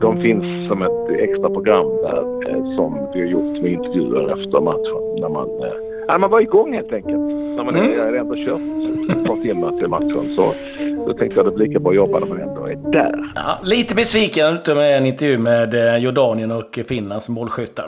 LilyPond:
\new Staff \with { instrumentName = "tuba" } { \time 4/4 \tempo 4 = 145 f2 ais4 g4 | a4 b4 c'4 cis'4 | d'4 b4 g4 a4~ | a1~ |
a4 d'2.~ | d'4 dis'4 e'4 f'4 | d'4 cis'4 d'8 ais8 g8 a8 | d4 g4 cis'4 d'4 | }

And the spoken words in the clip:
De finns som ett extra program där eh, som vi har gjort med intervjuer efter matchen. När man, eh, när man var igång helt enkelt. När man mm. är, ändå kört ett par timmar till matchen. Så då tänkte jag att det blir lika bra att jobba när man ändå är där. Ja, lite besviken ute med en intervju med eh, Jordanien och Finlands målskyttar.